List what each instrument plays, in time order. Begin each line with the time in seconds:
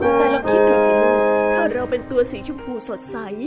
0.00 tuba A#3, trombone C#4, horn A#4, trumpet G5
0.42 tuba G#3, trombone D#4, horn C5, trumpet G#5